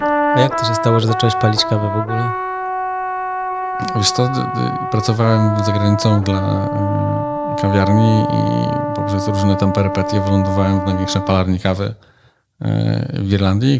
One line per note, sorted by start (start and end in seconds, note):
0.00 0.50 D4
0.50 1.02 E4
1.08 1.56 F#4
1.56 2.07 E4
2.07 5.18 F#4
5.18 6.22 E4
6.23 11.37 D4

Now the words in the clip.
A jak to się stało, że zacząłeś palić kawę w ogóle? Wiesz co, pracowałem za granicą dla y, kawiarni i poprzez różne tam perypetie wylądowałem w największej palarni kawy y, w Irlandii,